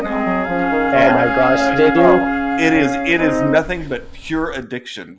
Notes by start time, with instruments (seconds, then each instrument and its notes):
0.00 bassoon G#3, clarinet C4, oboe G#4, flute D#5
0.25 bassoon F#3
0.44 bassoon F3, clarinet C#4, flute F5
0.69 bassoon D#3
0.91 bassoon C#3
2.70 bassoon C#4
3.14 bassoon C4, clarinet D#4, flute D#5